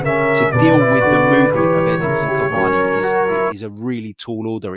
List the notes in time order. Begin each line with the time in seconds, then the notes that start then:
0.00 C#3 C#4 A#4 E5
0.51 B2 D4 B4 D5
0.79 E4
1.00 D3 F#4
1.54 E3 G4 C#5
2.00 C#3 E4 A#4
2.27 G4
2.54 F#3 C#4 A#4
3.02 F#4
3.27 E4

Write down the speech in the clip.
to deal with the movement of Edinson Cavani is is a really tall order.